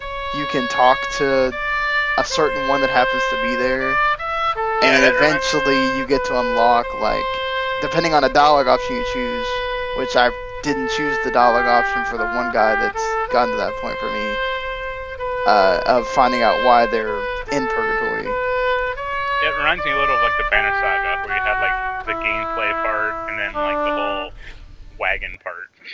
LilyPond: \new Staff \with { instrumentName = "oboe" } { \time 4/4 \tempo 4 = 79 cis''2 d''4 c''4~ | c''4 d''8 e''8 a'8 b'8 c''4 | b'4 c''2 b'4~ | b'2 a'4 g'4 |
f'8 g'8 a'8 b'8 c''2 | b'4 c''4. b'8 a'4 | b'4 cis''4 d''4 g'4 | fis'4 e'2 d'4 | }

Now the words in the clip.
you can talk to a certain one that happens to be there. Yeah, and that reminds- eventually you get to unlock like depending on the dialogue option you choose, which I didn't choose the dialogue option for the one guy that's gotten to that point for me, uh, of finding out why they're in purgatory. It reminds me a little of like the Banner Saga, where you had like the gameplay part and then like the whole wagon part.